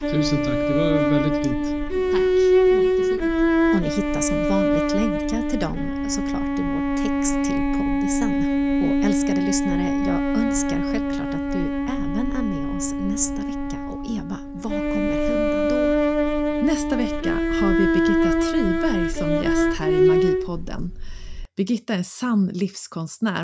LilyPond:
\new Staff \with { instrumentName = "viola" } { \time 4/4 \tempo 4 = 94 d'2. fis'4~ | fis'4 e'4 d'2~ | d'4 cis'2.~ | cis'1~ |
cis'1~ | cis'2. d'4~ | d'2. e'4~ | e'2 d'8 e'8 fis'4 | }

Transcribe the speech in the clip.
Tusen tack, det var väldigt fint. Tack, jättefint. Och ni hittar som vanligt länkar till dem såklart i vår text till poddisen. Och älskade lyssnare, jag önskar självklart att du även är med oss nästa vecka. Och Eva, vad kommer hända då? Nästa vecka har vi Birgitta Tryberg som gäst här i Magipodden. Birgitta är en sann livskonstnär.